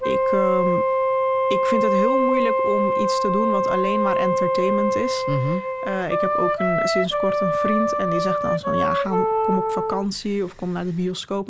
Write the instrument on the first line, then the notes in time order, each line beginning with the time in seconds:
saxophone
0.00 C5
6.08 D5
6.57 E5
7.09 D5
8.61 C#5
9.07 A4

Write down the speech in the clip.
Ik. Um, ik vind het heel moeilijk om iets te doen wat alleen maar entertainment is. Mm-hmm. Uh, ik heb ook een, sinds kort een vriend en die zegt dan van ja, ga, kom op vakantie of kom naar de bioscoop